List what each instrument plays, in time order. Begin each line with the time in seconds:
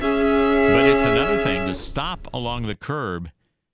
0.00 cello C#4, viola C#4, violin G#4 E5